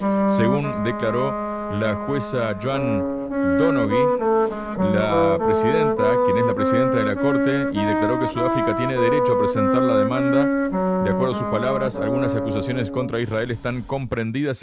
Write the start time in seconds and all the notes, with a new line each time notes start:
0.00 G3
0.61 G#3
2.70 C#3
3.29 C#4
3.88 B3
4.18 A3
4.49 G#3
4.77 F#3
5.08 E3
5.38 A3
5.96 B3
6.56 C4
7.13 C#4
7.74 D#4
8.34 E4
8.94 B3
9.53 C4
10.11 C#4
10.71 F#3
11.30 G#3
11.93 C#3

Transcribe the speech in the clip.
según declaró la jueza Joan Donoghue, la presidenta, quien es la presidenta de la Corte, y declaró que Sudáfrica tiene derecho a presentar la demanda. De acuerdo a sus palabras, algunas acusaciones contra Israel están comprendidas